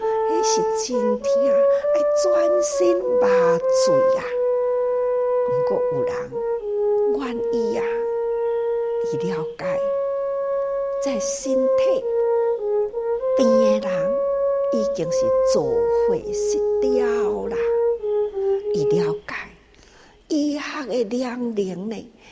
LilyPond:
\new Staff \with { instrumentName = "horn" } { \time 4/4 \tempo 4 = 100 a'4. b'8 cis''4 d''4~ | d''8 cis''8 b'4 c''4 b'4~ | b'2~ b'8 ais'8 gis'4 | ais'1 |
cis''2. c''4 | ais'4 gis'8 ais'8 c''4 cis''4~ | cis''4 c''4 ais'4 gis'4~ | gis'4 ais'4 gis'8 g'8 gis'4 | }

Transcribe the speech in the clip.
迄是真疼，爱专心麻醉呀。毋过有人愿意啊，伊了解，在身体边的人已经是做伙失掉啦。伊了解，医学的良能呢，